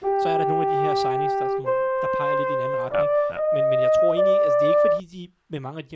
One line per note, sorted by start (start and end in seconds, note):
0.02 1.64 G4
1.64 2.89 C5
2.91 3.33 D5
3.35 4.16 D#5
4.16 5.00 D5